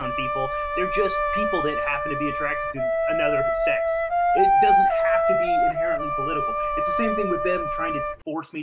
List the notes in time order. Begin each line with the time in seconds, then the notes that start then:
0.01 D5
2.75 E5
4.09 F5
4.36 G5
4.90 E5
5.44 F5
5.74 E5
5.98 D5